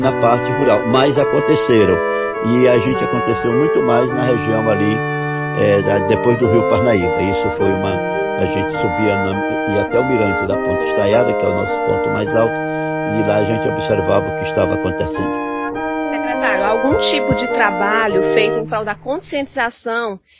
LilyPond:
<<
  \new Staff \with { instrumentName = "trumpet" } { \time 4/4 \tempo 4 = 103 b'2 cis''4 d''4 | cis''2. d''4~ | d''2~ d''8 dis''8 f''4~ | f''4 g''2 f''4 |
g''4 f''4 dis''4 f''4~ | f''4 g''2.~ | g''2 gis''4 g''4~ | g''4 f''2 dis''4 | }
  \new Staff \with { instrumentName = "horn" } { \time 4/4 fis'4. gis'8 a'4 b'4 | a'1~ | a'2 ais'4 c''4 | ais'1~ |
ais'4. gis'8 g'4 c''4 | ais'1~ | ais'1 | c''2 ais'8 gis'8 g'4 | }
  \new Staff \with { instrumentName = "trombone" } { \time 4/4 d'2 e'2~ | e'4 fis'4 g'8 e'8 fis'4~ | fis'2 d'4 c'4 | d'4 dis'2 d'4 |
dis'4 d'4 dis'2 | d'4 dis'2.~ | dis'2 f'4 dis'4~ | dis'2 d'4 ais4 | }
  \new Staff \with { instrumentName = "tuba" } { \time 4/4 b,4 b4 a4 gis4 | a8 g8 fis4 a4 d4~ | d2 g4 a4 | ais4 dis8 f8 g8 dis8 ais4 |
dis'4 ais4 c'8 ais8 gis4 | ais4 dis2.~ | dis4 dis'4 d'4 dis'8 d'8 | c'8 ais8 gis4 ais4 dis4 | }
>>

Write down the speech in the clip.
na parte rural, mas aconteceram. E a gente aconteceu muito mais na região ali, é, depois do rio Parnaíba. Isso foi uma, a gente subia na, ia até o mirante da Ponte Estaiada, que é o nosso ponto mais alto, e lá a gente observava o que estava acontecendo. Secretário, algum tipo de trabalho feito em prol da conscientização